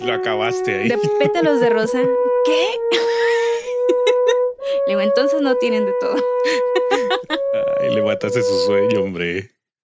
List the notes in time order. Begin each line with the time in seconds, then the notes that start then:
0.00 F#4
0.91 G#4
1.36 A#4
1.83 B4
2.71 A#4
3.62 B4
4.58 C#5
5.43 B4
7.29 C#5
8.20 B4